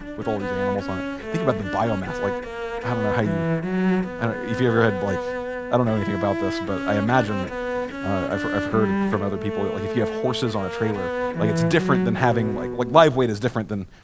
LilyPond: \new Staff \with { instrumentName = "cello" } { \time 4/4 \tempo 4 = 148 d'8 cis'8 b4 cis'4 a4 | d'8 cis'8 b4 ais4 b4 | e4 fis4 b2~ | b2~ b8 e'4.~ |
e'8 cis'4 d'8 c'8 b4 cis'8~ | cis'8 d'4 g4 a4.~ | a2 ais4 b4 | e4 fis4 b,2 | }